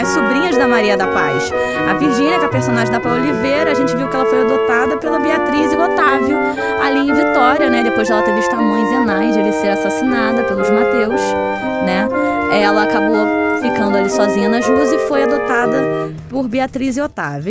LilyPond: <<
  \new Staff \with { instrumentName = "trumpet" } { \time 4/4 \tempo 4 = 119 ais'4 dis''4 fis''4 dis''4 | cis''4 b'2. | cis''2 d''2 | e''8 f''8 g''4 f''4 g''4 |
a''4 ais''4 g''2~ | g''4 f''4 g''2 | f''4 g''4 f''4 g''8 f''8 | dis''2 d''4 dis''4 | }
  \new Staff \with { instrumentName = "horn" } { \time 4/4 fis'2.~ fis'8 b'8 | ais'4 fis'4 gis'8 a'8 b'4 | a'2 f'4 g'4~ | g'4 a'4 d''4. c''8~ |
c''4 ais'2. | c''2 b'4 c''4~ | c''8 ais'4. gis'4 g'4~ | g'4 c''4 ais'2 | }
  \new Staff \with { instrumentName = "trombone" } { \time 4/4 cis'4 b4 cis'4 b8 fis'8~ | fis'8 e'8 dis'4 e'2~ | e'2 d'2 | c'8 d'8 e'4 a'4 g'4 |
f'2 dis'2 | g'4 gis'4 d'4 dis'4 | f'4 dis'2 d'4 | dis'4 f'8 g'8 gis'4 g'4 | }
  \new Staff \with { instrumentName = "tuba" } { \time 4/4 fis4 b4 ais4 b8 dis8 | fis4 b,4 e8 fis8 gis8 e8 | a2 ais4 b4 | c'4 cis'4 d'4 e'4 |
f'4 d'4 dis'2 | c'8 ais8 gis4 g4 c'4 | d'4 dis'2 b4 | c'8 ais8 a4 ais4 dis4 | }
>>